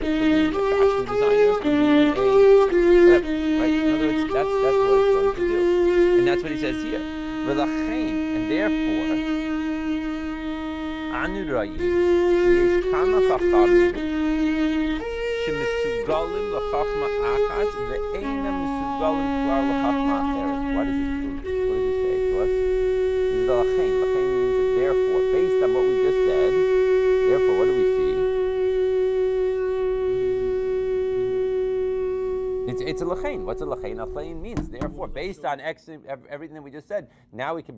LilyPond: \new Staff \with { instrumentName = "viola" } { \time 4/4 \tempo 4 = 56 dis'8 g'8 gis'8 d'8 g'8 f'8 dis'4 | g'4 f'4 dis'2~ | dis'2. f'4 | fis'8 f'8 dis'4 ais'4 gis'4~ |
gis'4 cis'2. | fis'1~ | fis'1~ | fis'1 | }